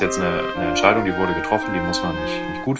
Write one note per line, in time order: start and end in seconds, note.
0.00 0.53 C4
0.00 0.54 G4
0.00 0.79 C5
0.00 0.54 D#5
0.53 1.03 D4
0.53 1.08 F4
0.53 1.06 F5
0.79 1.59 A#4
1.03 1.57 D#4
1.03 2.66 D#4
1.03 2.12 G5
1.61 2.13 C4
1.61 2.66 C5
2.13 2.66 F3
2.13 2.66 G#5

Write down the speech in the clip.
jetzt eine, eine Entscheidung, die wurde getroffen, die muss man nicht, nicht gut